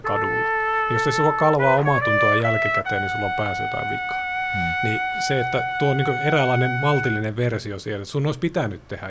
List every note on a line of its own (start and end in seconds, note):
0.04 1.58 A4
1.58 1.78 B4
1.84 2.00 C#5
2.00 2.41 D5
2.43 2.83 E5
2.84 7.25 F#5